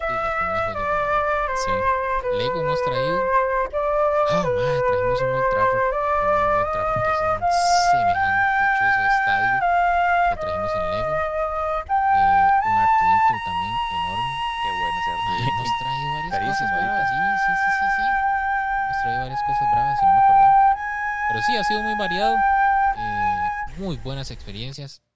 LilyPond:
\new Staff \with { instrumentName = "flute" } { \time 4/4 \tempo 4 = 81 e''4 d''4 c''4 b'4 | c''4 d''4 b'4 c''4 | d''4 dis''4 f''4 g''4~ | g''4 f''4 dis''2 |
g''4 a''4 ais''2~ | ais''2 g''2~ | g''2 gis''4 g''4 | gis''2 g''4 gis''4 | }